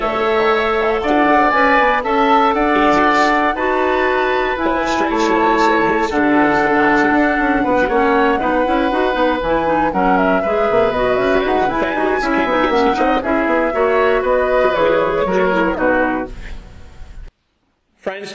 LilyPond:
<<
  \new Staff \with { instrumentName = "flute" } { \time 4/4 \tempo 4 = 118 e''2 fis''4 gis''4 | a''4 fis''2 a''4~ | a''4 gis''4 a''2 | fis''1~ |
fis''2~ fis''8 gis''4 fis''8 | e''4. dis''8 e''8 fis''8 gis''4~ | gis''4 fis''4 e''2 | dis''4 cis''2 b'4 | }
  \new Staff \with { instrumentName = "oboe" } { \time 4/4 cis''2 d''2 | e''4 d''2 b'4~ | b'2 cis''2 | a'2. b'8 cis''8~ |
cis''8 b'2. ais'8~ | ais'8 b'2.~ b'8 | e''4. dis''8 gis'4 cis''4 | b'2 ais'4 fis'4 | }
  \new Staff \with { instrumentName = "clarinet" } { \time 4/4 a'2. b'4 | a'2. fis'4~ | fis'4 e'2. | d'2.~ d'8 cis'8~ |
cis'8 dis'8 e'8 fis'8 dis'8 e'8 dis'8 cis'8~ | cis'8 gis'4 fis'4. e'8 fis'8 | e'8 dis'8 cis'8 dis'8 e'4 fis'4~ | fis'4 gis'4 fis'8 e'8 dis'4 | }
  \new Staff \with { instrumentName = "bassoon" } { \time 4/4 a2 d'4 cis'8 b8 | cis'4 d'2 dis'4~ | dis'4 e'4 a2 | d2 d'8 cis'8 b8 ais8~ |
ais8 b8 cis'8 dis'8 b8 e4 fis8~ | fis8 gis8 ais8 b8 cis'8 dis'8 e'8 dis'8 | cis'8 b8 ais8 c'8 cis'8 b8 ais4 | b4 e4 fis4 b,4 | }
>>